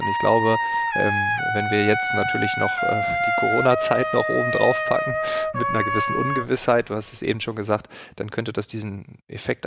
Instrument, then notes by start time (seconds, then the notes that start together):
trumpet
0.00 A#5
0.91 G#5
1.38 F#5
2.76 F5
3.70 D#5
5.53 C#5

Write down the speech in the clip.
Und ich glaube, ähm, wenn wir jetzt natürlich noch äh, die Corona-Zeit noch oben drauf packen, mit einer gewissen Ungewissheit, du hast es eben schon gesagt, dann könnte das diesen Effekt